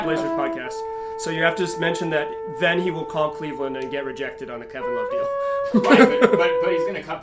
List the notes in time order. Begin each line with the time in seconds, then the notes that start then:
0.01 E4
0.62 A4
4.79 B4
5.09 C#5
5.72 B4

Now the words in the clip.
on the Blazers podcast. So you have to just mention that then he will call Cleveland and get rejected on a Kevin Love deal. right, but, but but he's going to cut.